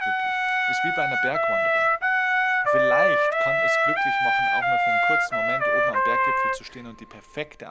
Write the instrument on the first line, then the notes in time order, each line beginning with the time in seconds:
trumpet
0.00 F#5
1.33 E5
2.01 F#5
2.65 D5
3.31 E5
3.96 G5
4.61 F5
5.31 E5
5.60 D5
5.94 C5